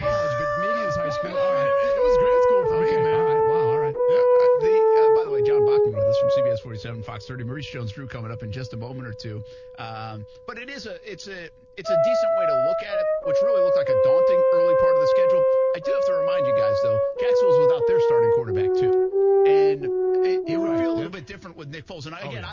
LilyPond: \new Staff \with { instrumentName = "horn" } { \time 4/4 \tempo 4 = 91 d''2 cis''4 b'4 | a'2 b'4 a'4 | gis'4 cis''4 b'2~ | b'1~ |
b'2 e''4. dis''8 | cis''4 c''2. | cis''2 b'4 ais'4 | fis'4 g'4 fis'4 e'4 | }